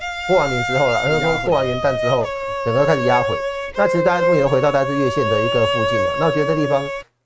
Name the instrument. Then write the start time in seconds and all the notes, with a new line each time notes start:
violin
0.00 F5
1.51 D#5
2.23 C#5
3.74 C5
4.46 C#5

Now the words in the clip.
过完年之后了，然后说过完元旦之后，整个开始压回。那其实大家目前都回到大概是月线的一个附近了。那我觉得这地方，